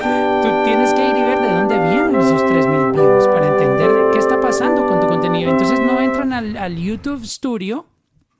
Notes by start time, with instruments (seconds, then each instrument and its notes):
0.00 tuba B3, trombone D4, horn G4, trumpet G5
1.69 trumpet F5
2.10 trombone C4, tuba C4, trumpet E5
2.94 tuba G3, trombone B3, trumpet D5
3.78 tuba A3, trombone C4
4.60 tuba B3, trombone D4
5.43 trombone C4, tuba C4, trumpet E5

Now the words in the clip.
tú tienes que ir y ver de dónde vienen esos 3000 views para entender qué está pasando con tu contenido. Entonces no entran al, YouTube Studio